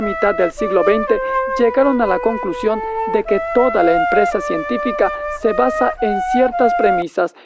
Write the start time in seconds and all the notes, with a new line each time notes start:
0.00 E5
0.57 D5
1.07 C5
1.61 B4
2.68 A4
3.25 E5
3.78 F5
4.31 D5
5.40 D#5
5.96 F#5
6.51 F5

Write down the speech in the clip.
mitad del siglo XX llegaron a la conclusión de que toda la empresa científica se basa en ciertas premisas